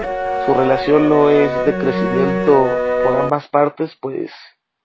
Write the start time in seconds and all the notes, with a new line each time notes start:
0.00 A#3 F#4 C#5 F#5
0.83 B3 D#5
1.27 B4
1.65 F#3 A#4 C#5
2.49 B3 B4 D#5